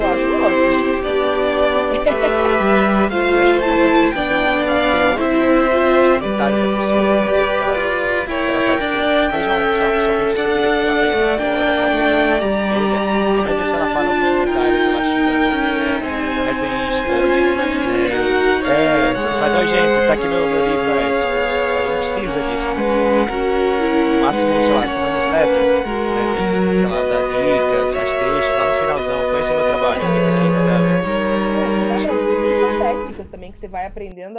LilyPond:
<<
  \new Staff \with { instrumentName = "violin" } { \time 4/4 \tempo 4 = 58 c''4 d''4 e''4 f''8 a''8 | g''8 f''8 e''4 d''2 | g''2 fis''4 g''4 | ais''4 a''4 g''4. gis''8~ |
gis''4. fis''8 f''8 fis''4 f''8~ | f''4. fis''2~ fis''8~ | fis''2 dis''4 e''4 | dis''4 cis''2 b'4 | }
  \new Staff \with { instrumentName = "violin" } { \time 4/4 g'2 b'4 c''4 | d''4 c''4 b'2 | cis''8 d''8 e''4 d''2~ | d''4.~ d''16 c''16 ais'4. c''8~ |
c''4. ais'8 cis''4 c''8 cis''8~ | cis''2 b'8 ais'4 b'8 | cis''8 b'8 ais'4 b'4 cis''4 | b'2 ais'4 gis'4 | }
  \new Staff \with { instrumentName = "viola" } { \time 4/4 e'4 d'4 g'4 f'8 e'8 | d'4 e'8 f'8 g'2 | ais'4 a'2 d'4 | g'4. f'4 dis'4.~ |
dis'8 f'8 dis'16 f'16 fis'8 ais'8 gis'4.~ | gis'4. cis'4 fis'8 e'8 dis'8 | cis'4 fis'2.~ | fis'4 gis'4 dis'2 | }
  \new Staff \with { instrumentName = "cello" } { \time 4/4 c'4 b4 a8 g8 a4 | b4 c'4 g4 g'8 f'8 | e'8 d'8 cis'4 d'8. a16 ais8 a8 | g4 d'4 dis'4 cis'8 c'8~ |
c'8 cis'4 dis'4 gis4 cis'8~ | cis'8 b4 ais8 gis8 cis'4 gis8 | ais4 gis8 fis8 b4 ais4 | b4 f4 g4 gis4 | }
>>